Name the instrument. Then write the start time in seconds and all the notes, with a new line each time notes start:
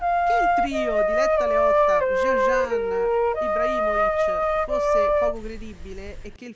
flute
0.00 F5
0.71 D#5
1.37 D5
2.00 C5
2.68 A#4
3.34 D#5
4.68 D5